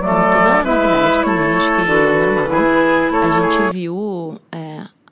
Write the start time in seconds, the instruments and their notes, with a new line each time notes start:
0.00 bassoon F#3, clarinet A3, flute D5
0.06 oboe A4
0.62 bassoon G#3, clarinet E4, oboe B4, flute E5
1.22 bassoon A3, oboe A4, flute C#5
1.85 bassoon D3, clarinet F#4, flute B4
2.46 bassoon E3, clarinet E4, oboe G#4
3.10 bassoon A3, oboe A4, flute C#5
3.41 oboe G#4